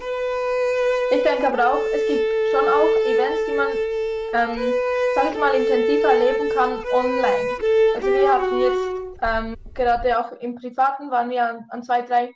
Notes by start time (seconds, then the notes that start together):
0.00 B4
1.52 A4
4.56 B4
5.32 A4
6.83 B4
7.60 A4
8.01 G4
8.38 F#4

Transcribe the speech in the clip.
Ich denke aber auch, es gibt schon auch Events, die man, ähm, sage ich mal, intensiver erleben kann online. Also wir hatten jetzt ähm, gerade auch im Privaten waren wir an, an, zwei, drei,